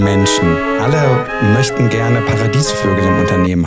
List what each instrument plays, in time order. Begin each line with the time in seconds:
0.00 cello E4, horn G#4, flute B4, trumpet E5
0.21 cello D#4
0.41 cello C#4, flute C#5
0.63 horn A4
0.81 cello B3, flute D#5, trumpet F#5
1.26 cello C4, horn G#4, trumpet G#5
1.68 cello C#4, flute C#5, trumpet E5
2.64 cello G#3, flute C5, trumpet D#5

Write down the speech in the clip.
Menschen. Alle möchten gerne Paradiesvögel im Unternehmen